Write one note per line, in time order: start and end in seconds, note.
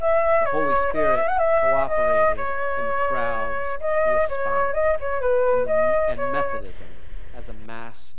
0.00 0.45 E5
0.45 0.93 C#5
0.94 1.16 D#5
1.16 1.27 E5
1.27 1.38 F#5
1.38 1.86 E5
1.87 2.35 D#5
2.37 3.79 C#5
3.80 4.27 D#5
4.29 4.73 C#5
4.73 4.97 D#5
5.00 5.21 C#5
5.21 5.66 B4
5.66 6.14 D#5
6.16 6.64 C#5